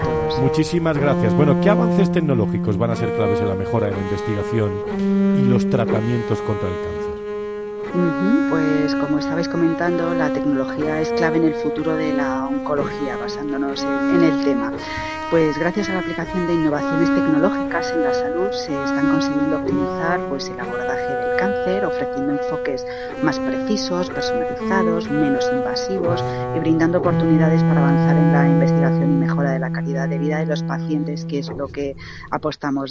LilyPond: \new Staff \with { instrumentName = "double bass" } { \time 4/4 \tempo 4 = 61 dis4 f2 ais4 | gis4 g4 gis2 | cis'2 c'4 ais4 | c'4 gis4 cis'4 dis'4 |
e'8 dis'8 cis'4 b4 cis'4 | fis4 b2~ b8 c'8~ | c'8 b8 a8 b4 b,4 e8~ | e1 | }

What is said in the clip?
todos. Muchísimas gracias. Bueno, ¿qué avances tecnológicos van a ser claves en la mejora de la investigación y los tratamientos contra el cáncer? Pues como estabais comentando, la tecnología es clave en el futuro de la oncología, basándonos en, el tema. Pues gracias a la aplicación de innovaciones tecnológicas en la salud se están consiguiendo optimizar pues el abordaje del cáncer, ofreciendo enfoques más precisos, personalizados, menos invasivos y brindando oportunidades para avanzar en la investigación y mejora de la calidad de vida de los pacientes, que es lo que apostamos